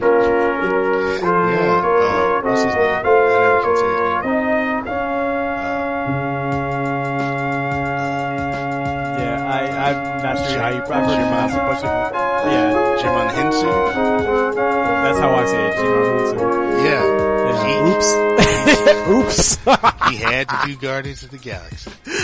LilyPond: <<
  \new Staff \with { instrumentName = "trumpet" } { \time 4/4 \tempo 4 = 99 ais'2 c''4 cis''4 | dis''4 f''4 cis''4 dis''4 | f''1~ | f''1~ |
f''2 gis''4 f''8 fis''8 | gis''2 fis''2 | f''4 dis''2 cis''4~ | cis''4 c''2. | }
  \new Staff \with { instrumentName = "horn" } { \time 4/4 f'4 ais'4 a'4 ais'4 | a'8 ais'8 c''4 ais'4 gis'4~ | gis'1~ | gis'1~ |
gis'1 | cis''4. c''8 ais'4 gis'4~ | gis'8 ais'4. gis'8 fis'8 f'4 | ais'4 gis'2. | }
  \new Staff \with { instrumentName = "trombone" } { \time 4/4 cis'2 f'2 | fis'4 f'2 dis'4 | cis'1~ | cis'1~ |
cis'2 dis'4 cis'8 dis'8 | f'8 fis'8 gis'8 f'8 fis'8 f'8 dis'8 c'8 | cis'2 c'4 cis'4 | dis'1 | }
  \new Staff \with { instrumentName = "tuba" } { \time 4/4 ais4 fis4 f4 ais8 cis'8 | c'8 ais8 a4 ais4 c'4 | cis'2 cis2~ | cis1~ |
cis4 cis'4 c'4 cis'4~ | cis'8 dis'8 f'8 cis'8 dis'8 cis'8 c'8 gis8 | cis'8 ais8 fis4 gis4 ais8 gis8 | g4 gis2. | }
>>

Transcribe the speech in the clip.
Yeah, uh, what's his name? I never can say his name right. Yeah, I I'm not sure how you. I've heard it Djimon- pronounced a bunch of different. Uh, yeah, Djimon Hensu. that's how I say it. Djimon Hounsou. Yeah, Yeah. He, Oops. Oops. he had to do Guardians of the Galaxy,